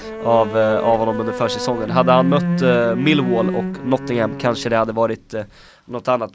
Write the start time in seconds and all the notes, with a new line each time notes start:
0.00 A3
0.95 B3
1.86 F3
2.80 F#3
3.73 C#3